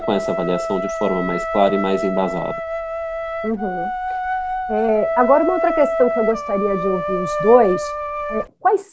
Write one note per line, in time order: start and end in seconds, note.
0.00 3.53 E5
3.56 4.94 F#5
4.94 6.33 E5
6.33 8.44 D5